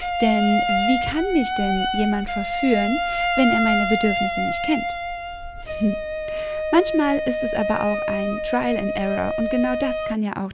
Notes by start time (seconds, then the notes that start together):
0.00 F5
1.15 F#5
2.26 F5
5.65 D#5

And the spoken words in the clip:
Denn wie kann mich denn jemand verführen, wenn er meine Bedürfnisse nicht kennt? Manchmal ist es aber auch ein Trial and Error und genau das kann ja auch